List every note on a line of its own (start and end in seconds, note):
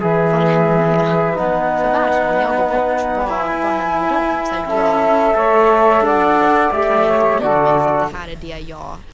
0.00 1.38 E3
0.00 1.34 G#4
0.00 4.66 B4
0.00 1.37 E5
1.34 3.27 B3
1.34 3.24 D#4
1.34 3.27 F#5
3.27 4.65 E4
3.27 5.33 E4
3.27 4.67 G#5
4.65 5.34 C#4
4.65 5.35 A4
4.65 6.05 E5
5.33 6.00 A3
5.33 6.71 A4
5.33 6.04 C#5
6.00 6.69 D4
6.00 7.07 D5
6.00 6.72 F#5
6.71 7.40 A3
6.71 7.42 G4
6.71 7.39 E5
7.07 7.42 C#5
7.39 8.12 D3
7.39 8.12 F#4
7.39 8.12 A4
7.39 8.08 D5